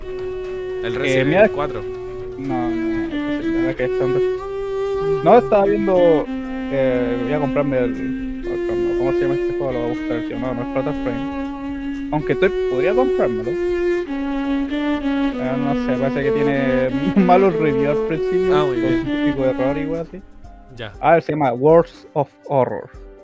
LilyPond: \new Staff \with { instrumentName = "viola" } { \time 4/4 \tempo 4 = 96 fis'1 | e'4 d'8 e'8 fis'4 g'4~ | g'4 e'8 d'8 c'2~ | c'4. f'2 dis'8~ |
dis'8 cis'2. fis'8~ | fis'4. f'4 cis'4 d'8 | cis'8 b4. a8 b8 cis'8 b8 | a4 fis'4 e'8 d'8 cis'4 | }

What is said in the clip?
El Resident mira- Evil 4. No, no, pues, la verdad que está en reci- No, estaba viendo. Eh, voy a comprarme el. ¿Cómo se llama este juego? Lo voy a buscar, tío. No, no es Frame. Aunque estoy, podría comprármelo. Eh, no sé, parece que tiene malos reviews al principio. Ah, muy bien. su típico error y wey así. Ya. A ver, se llama Wars of Horror.